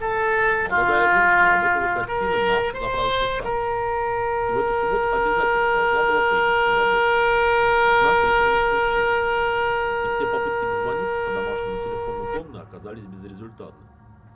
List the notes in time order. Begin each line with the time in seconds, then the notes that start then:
0.00 A4
0.69 F4
2.08 A#4
2.73 C5
3.44 A#4